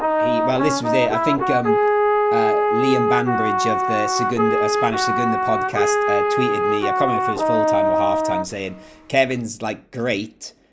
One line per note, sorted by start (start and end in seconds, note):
0.00 0.55 D#4
0.57 0.83 C#4
0.83 1.10 D#4
1.11 1.38 E4
1.39 1.64 F#4
1.64 3.25 G#4
3.25 4.34 F#4
4.37 4.91 G#4
4.92 5.73 F#4
5.75 6.81 G#4
6.81 7.36 F#4
7.38 8.47 D#4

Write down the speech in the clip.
he well, this was it. I think um, uh, Liam Banbridge of the Segunda, uh, Spanish Segunda podcast uh, tweeted me. I can't remember if it was full time or half time, saying Kevin's like great,